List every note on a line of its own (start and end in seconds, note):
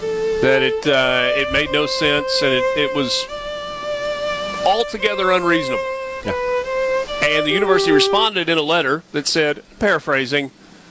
0.00 0.83 A4
0.83 1.65 D5
1.65 3.28 C5
3.28 4.95 D5
4.98 6.23 C5
6.23 6.64 B4
6.64 7.06 C5
7.07 7.48 D5
7.48 8.29 G4